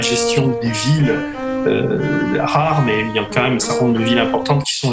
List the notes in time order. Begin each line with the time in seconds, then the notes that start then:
0.00 A#3
0.66 D#4
1.02 D4
1.33 C4
1.99 D4
2.65 D#4
3.30 G#3
3.64 A#3
3.98 C4